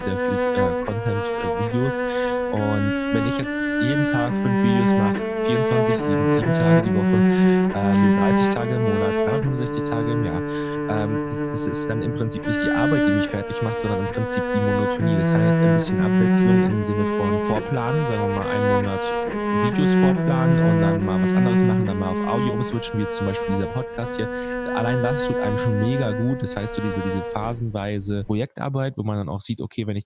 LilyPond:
\new Staff \with { instrumentName = "cello" } { \time 4/4 \tempo 4 = 70 b4 ais4 b4 cis'4 | d'4 g4 a4 d8 e8 | fis4 g4 a4 d4~ | d2~ d8 d'4 ais8~ |
ais8 b4 e4 fis4 gis8~ | gis8 ais4 b8 ais8 gis8 fis8 e8~ | e8 fis4 gis4 ais4. | b2. ais4 | }